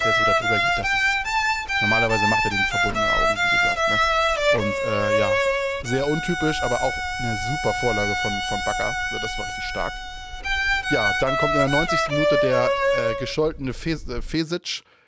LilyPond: \new Staff \with { instrumentName = "violin" } { \time 4/4 \tempo 4 = 144 e''4 f''4 g''4 a''4 | g''4 a''4 g''8 f''8 e''4 | f''4 e''4. d''8 cis''4~ | cis''2 fis''2~ |
fis''1~ | fis''1~ | fis''4 g''4 fis''4 e''4 | fis''8 e''8 d''4 cis''2 | }